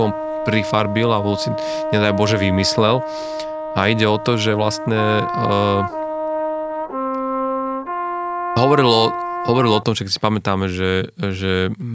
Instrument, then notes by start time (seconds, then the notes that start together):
trombone
0.00 D#4
4.95 F4
5.91 D#4
6.90 C4
7.85 F4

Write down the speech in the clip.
on prifarbil alebo si nedaj Bože vymyslel. A ide o to, že vlastne uh, hovorilo, hovorilo o tom, že si pamätáme, že, že